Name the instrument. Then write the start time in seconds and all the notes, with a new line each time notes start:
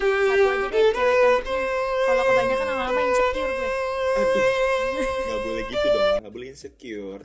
violin
0.00 G4
0.72 A4
0.94 B4
1.45 C5
2.87 B4
3.33 C5
5.72 D5